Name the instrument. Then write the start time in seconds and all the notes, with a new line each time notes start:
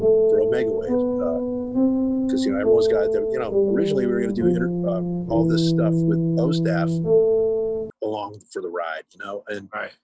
tuba
0.00 A3
0.87 B3
1.74 C4
2.63 A3
3.51 G3
4.40 F3
5.29 E3
7.04 A3